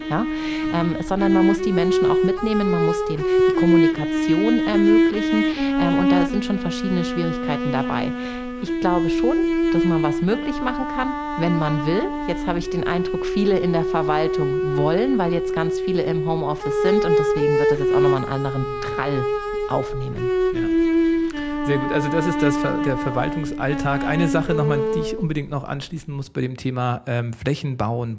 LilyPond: \new Staff \with { instrumentName = "viola" } { \time 4/4 \tempo 4 = 76 dis'4. e'8 fis'4 gis'4 | fis'8 e'8 dis'4 e'8 dis'8 cis'4 | b2. e'4~ | e'4 d'2. |
fis'1~ | fis'4 gis'4 a'8 fis'8 gis'4~ | gis'4. fis'8 e'4 d'4~ | d'2 cis'4 a4 | }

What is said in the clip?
Ja? Ähm, sondern man muss die Menschen auch mitnehmen, man muss denen die Kommunikation ermöglichen ähm, und da sind schon verschiedene Schwierigkeiten dabei. Ich glaube schon, dass man was möglich machen kann, wenn man will. Jetzt habe ich den Eindruck, viele in der Verwaltung wollen, weil jetzt ganz viele im Homeoffice sind und deswegen wird das jetzt auch nochmal einen anderen Trall aufnehmen. Ja. Sehr gut. Also das ist das, der Verwaltungsalltag. Eine Sache nochmal, die ich unbedingt noch anschließen muss bei dem Thema ähm, Flächen bauen,